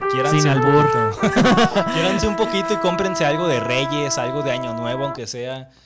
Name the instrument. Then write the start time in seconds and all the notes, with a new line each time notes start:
trombone
0.01 G4
0.55 A4
1.19 G4
1.42 F#4
1.73 E4